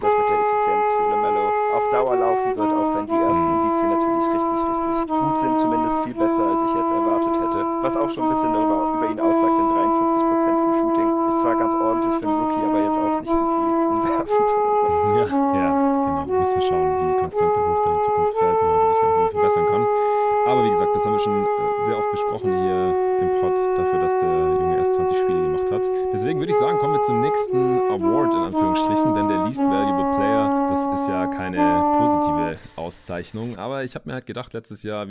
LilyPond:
\new Staff \with { instrumentName = "saxophone" } { \time 4/4 \tempo 4 = 59 gis'2 fis'8 dis'8 e'4~ | e'4 dis'4 e'2 | dis'4 e'2. | dis'4 e'4 gis'4 cis'4 |
fis'4 gis'4 a'4 gis'4~ | gis'2 fis'2~ | fis'2 gis'4 fis'8 e'8 | dis'4 cis'2 d'4 | }